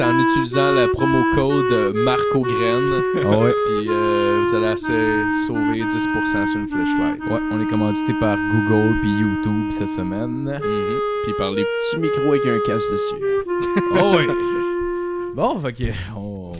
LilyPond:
\new Staff \with { instrumentName = "clarinet" } { \time 4/4 \tempo 4 = 125 e'4 fis'4 e'4 fis'4 | gis'4 fis'2 gis'4 | f'2 dis'4. d'8 | dis'2 d'4 dis'4~ |
dis'1~ | dis'2 gis'2 | ais'4 gis'2~ gis'8 g'8 | f'1 | }